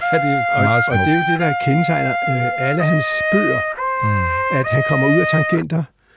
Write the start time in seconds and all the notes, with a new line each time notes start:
0.00 F5
0.91 G5
1.39 F5
2.79 D#5
3.77 C5
4.63 D#5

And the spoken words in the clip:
Ja, det er og, meget smukt. Og det er jo det, der kendetegner øh, alle hans bøger, mm. at han kommer ud af tangenter,